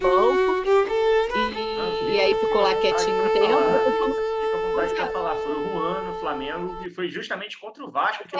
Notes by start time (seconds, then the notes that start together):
0.01 F#4
0.64 G4
0.88 A4
1.29 B4
1.53 A4